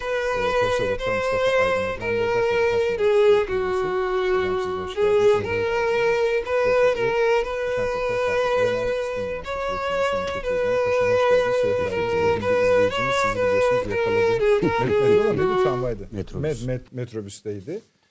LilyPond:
\new Staff \with { instrumentName = "violin" } { \time 4/4 \tempo 4 = 121 b'2 c''2 | ais'2 gis'4 fis'4~ | fis'2 gis'4 ais'4~ | ais'4 b'4 ais'4 b'4~ |
b'2. cis''4~ | cis''4 b'2. | ais'4 b'4 cis''4 b'4 | ais'4 gis'8 ais'8 gis'4 fis'4 | }